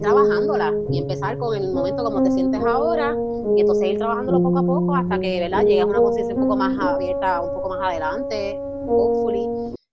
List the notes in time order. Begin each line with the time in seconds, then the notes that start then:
0.00 G#3
0.88 C#3
1.73 C#4
2.14 C4
2.59 A#3
3.43 G#3
4.27 F3
5.09 F#3
5.54 G#3
5.93 A#3
6.35 C4
6.80 C#4
8.87 A#3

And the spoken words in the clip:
trabajándolas y empezar con el momento como te sientes ahora y entonces ir trabajándolo poco a poco hasta que, ¿verdad? Llegues a una conciencia un poco más abierta, un poco más adelante, hopefully.